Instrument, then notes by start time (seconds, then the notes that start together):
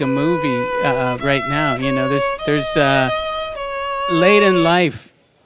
violin
0.00 B4
1.20 E5
1.81 C#5
2.38 D#5
3.55 C#5